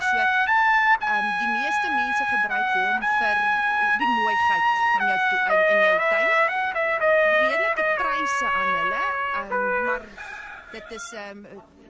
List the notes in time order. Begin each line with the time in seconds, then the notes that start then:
0.00 F#5
0.46 A5
1.00 G#5
2.49 F#5
3.00 G#5
3.99 A#5
4.99 F#5
5.49 D#5
5.98 E5
6.48 F#5
6.74 E5
7.00 D#5
7.49 E5
7.76 D#5
7.97 C#5
9.50 B4